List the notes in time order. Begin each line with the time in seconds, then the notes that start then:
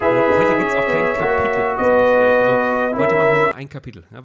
0.00 E4 G#4 B4 E5
0.30 D#4
0.58 C#4 C#5
0.87 B3
1.19 A#3 F#4
1.77 B3 B4 D#5
2.91 C#4 E4 A#4 E5